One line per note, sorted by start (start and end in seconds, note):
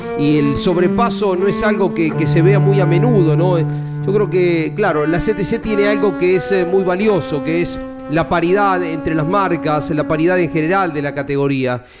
0.00 0.35 A#3
0.36 0.69 A3
0.69 1.39 G3
1.39 2.10 A3
2.12 4.92 D3
4.92 5.63 D4
5.64 6.30 C#4
6.30 7.01 B3
7.05 8.45 C4
8.45 11.27 C#4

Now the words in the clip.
y el sobrepaso no es algo que, se vea muy a menudo, ¿no? Yo creo que, claro, la CTC tiene algo que es muy valioso, que es la paridad entre las marcas, la paridad en general de la categoría,